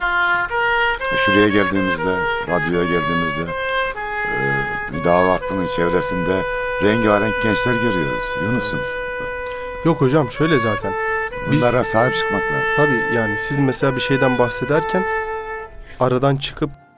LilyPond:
\new Staff \with { instrumentName = "oboe" } { \time 4/4 \tempo 4 = 122 f'4 ais'4 c''4 cis''8 c''8 | ais'4 gis'8 cis''4. c''4 | gis'2 cis''4 b'4~ | b'1~ |
b'1~ | b'4 cis''4 a'4 b'4 | a'1 | b'2 a'2 | }